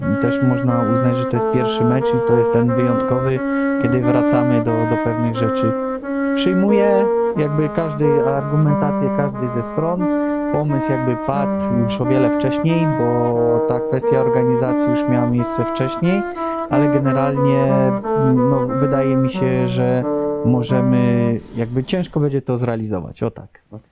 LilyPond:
\new Staff \with { instrumentName = "bassoon" } { \time 4/4 \tempo 4 = 90 cis'4 c'4 a4 ais4 | c'4 cis'4 d'4 dis'4 | c'4 cis'4 ais4 gis4 | ais8 gis8 g4 gis4 d'4 |
dis'4 g4 d'4 dis'4 | dis4 ais4 d'4 e'4 | f'8 e'8 d'8 c'8 b8 g8 a8 b8 | c'4 fis4 d4 g4 | }